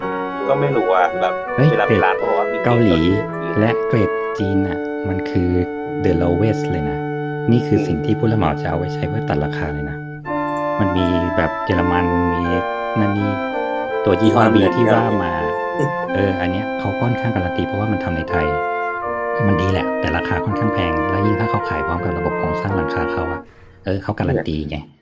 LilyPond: <<
  \new Staff \with { instrumentName = "trumpet" } { \time 4/4 \tempo 4 = 82 fis''2 d''4 e''4~ | e''8 d''8 cis''4 fis''2~ | fis''1~ | fis''2 a''2~ |
a''4 g''2. | a''2 g''2~ | g''4 f''4 d''4 dis''4 | d''4 c''8 ais'8 c''4 ais'4 | }
  \new Staff \with { instrumentName = "horn" } { \time 4/4 ais'8 b'8 cis''4 b'2 | a'8 gis'8 a'2.~ | a'1~ | a'2 d''4 e''4 |
a'4 d''4 c''2~ | c''1~ | c''2 ais'4. a'8 | ais'4. a'16 g'16 a'4 f'4 | }
  \new Staff \with { instrumentName = "trombone" } { \time 4/4 cis'4 fis'2 e'4~ | e'2 d'2~ | d'1~ | d'2 f'4 e'4 |
f'2 e'8 d'8 e'4 | f'2 e'2~ | e'4 f'2 dis'4 | f'2~ f'8 dis'8 cis'4 | }
  \new Staff \with { instrumentName = "tuba" } { \time 4/4 fis8 gis8 ais8 fis8 b8 a8 gis8 fis8 | e4 a4 d'2 | d1~ | d2 d'4. cis'8 |
d'8 c'8 ais4 c'8 ais8 a8 g8 | f8 g8 a8 f8 c'2~ | c'4 a4 ais4 c'4 | d'8 dis'8 f'4 f4 ais4 | }
>>